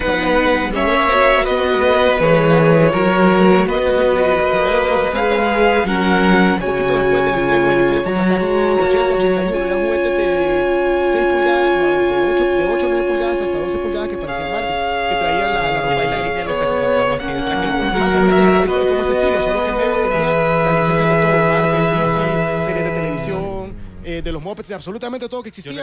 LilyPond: <<
  \new Staff \with { instrumentName = "violin" } { \time 4/4 \tempo 4 = 82 fis''4 e''4 dis''4 cis''4~ | cis''4 dis''2 f''4 | fis''4 gis''2 ais''4~ | ais''4 gis''2.~ |
gis''2.~ gis''8 f''8~ | f''2~ f''8 cis''4 fis''8~ | fis''4 e''8 dis''2 e''8~ | e''1 | }
  \new Staff \with { instrumentName = "violin" } { \time 4/4 b'4 cis''4 b'2 | ais'4 b'2. | ais'4 cis''2.~ | cis''1~ |
cis''1~ | cis''1~ | cis''8 ais'4 b'2~ b'8~ | b'1 | }
  \new Staff \with { instrumentName = "viola" } { \time 4/4 dis'4 cis'8 fis'4. gis'4 | fis'2. gis'4 | cis'4 fis'4 f'4 fis'4~ | fis'4 f'2.~ |
f'2.~ f'8 gis'8~ | gis'2.~ gis'8 cis'8~ | cis'8 fis'2~ fis'16 gis'16 a'8 gis'8~ | gis'1 | }
  \new Staff \with { instrumentName = "cello" } { \time 4/4 b4 ais4 b4 e4 | fis4 b4 ais4 gis4 | fis4 cis2 fis8 gis8 | ais8 fis8 cis'2.~ |
cis'1~ | cis'2~ cis'8 b4 ais8~ | ais8 fis4 b2 e8~ | e1 | }
>>